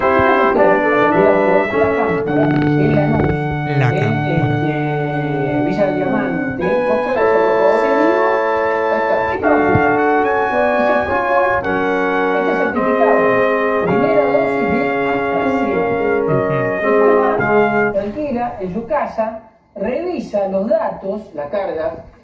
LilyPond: <<
  \new Staff \with { instrumentName = "trumpet" } { \time 4/4 \tempo 4 = 107 c''4 d''4 e''2 | fis''1~ | fis''2.~ fis''8. gis''16~ | gis''8. a''2.~ a''16~ |
a''8. f''4 fis''8 gis''4.~ gis''16~ | gis''8. fis''2 dis''4~ dis''16~ | dis''8. f''2.~ f''16~ | f''4 dis''2 f''4 | }
  \new Staff \with { instrumentName = "horn" } { \time 4/4 g'4. a'8 b'4 a'4~ | a'1~ | a'2.~ a'8. b'16~ | b'8. cis''2.~ cis''16~ |
cis''8. a'2 d''4 cis''16~ | cis''8. ais'2 gis'4~ gis'16~ | gis'1 | ais'2 gis'2 | }
  \new Staff \with { instrumentName = "trombone" } { \time 4/4 e'4 d'2 cis'4 | d'1~ | d'1~ | d'8. e'2.~ e'16~ |
e'8. fis'2. f'16~ | f'8. cis'2 c'4~ c'16~ | c'8. cis'2.~ cis'16~ | cis'2 c'4 gis4 | }
  \new Staff \with { instrumentName = "tuba" } { \time 4/4 c'4 b4 g4 a4 | d1~ | d4.~ d16 d'4 c'4 b16~ | b8. a2.~ a16~ |
a8. d'4. cis'8 b4 cis'16~ | cis'8. fis2 gis4~ gis16~ | gis8. cis2~ cis16 cis'8 c'8 | ais8 gis8 fis4 gis4 cis4 | }
>>